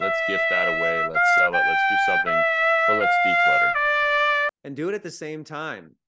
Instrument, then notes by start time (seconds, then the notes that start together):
trumpet
0.00 E5
1.14 F5
1.52 G5
2.25 E5
3.00 F5
3.74 D5